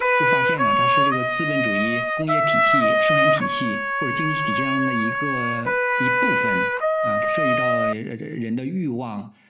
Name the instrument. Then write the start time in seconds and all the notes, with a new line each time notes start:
trumpet
0.00 B4
0.57 C#5
1.11 D#5
2.27 E5
2.81 D#5
3.40 C#5
5.65 B4
6.80 D#5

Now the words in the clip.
就发现呢，它是这个资本主义工业体系、生产体系或者经济体系当中的一个一部分啊，它涉及到人的欲望